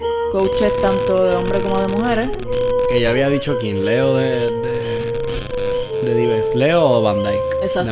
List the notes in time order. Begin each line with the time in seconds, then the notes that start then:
0.00 A#4
0.42 B4
1.19 A#4
2.24 G#4
2.34 F#4
2.45 B4
3.04 A#4
3.13 G#4
3.25 C#5
3.46 B4
3.63 A#4
5.48 B4
5.87 A4
6.67 C5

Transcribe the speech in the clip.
coaches tanto de hombres como de mujeres. Que ya había dicho quién. Leo de. de... De. Leo o Van Dyke. Exacto.